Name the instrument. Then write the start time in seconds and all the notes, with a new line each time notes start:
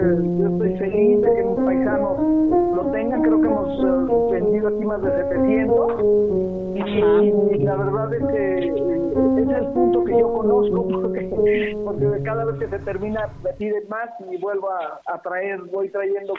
tuba
0.00 F3
0.62 F#3
0.91 G#3
1.24 A#3
1.56 C4
1.89 C#4
2.17 D#4
2.51 F4
2.82 C#4
3.13 D#4
3.45 C#4
3.78 C4
4.08 A#3
4.39 G#3
5.03 C#4
5.35 C4
5.67 A#3
5.97 G#3
6.29 F#3
6.94 G#3
7.57 C#3
8.19 C#4
9.15 C4
9.45 C#4
9.76 F4
10.11 A#3
10.41 G#3
10.70 F#3
11.35 G#3
11.98 C#3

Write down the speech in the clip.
yo estoy feliz de que mis paisanos lo tengan, creo que hemos vendido aquí más de 700 y, la verdad es que eh, es el punto que yo conozco porque porque cada vez que se termina me piden más y vuelvo a, traer, voy trayendo